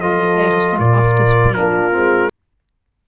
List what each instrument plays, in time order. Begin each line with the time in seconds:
0.00 tuba F3, trombone F4, horn A4, trumpet D#5
0.78 tuba A#2, horn A#4, trumpet D5
1.53 tuba A#3, trombone D4, horn F4, trumpet A#4
1.91 tuba G#3, trombone C4